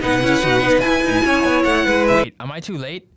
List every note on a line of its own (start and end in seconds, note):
0.00 0.21 B3
0.00 0.21 D#4
0.00 1.23 B4
0.00 0.80 F#5
0.22 0.42 C#4
0.22 0.42 E4
0.42 0.61 D#4
0.42 0.62 F#4
0.61 0.81 B3
0.61 0.83 D#4
0.80 1.02 E4
0.80 2.24 E4
0.80 1.62 G#5
1.03 1.23 D#4
1.24 1.43 C#4
1.24 1.85 C#5
1.43 1.64 B3
1.64 1.85 A3
1.64 2.05 F#5
1.85 2.24 G#3
1.85 2.24 B4
2.07 2.24 E5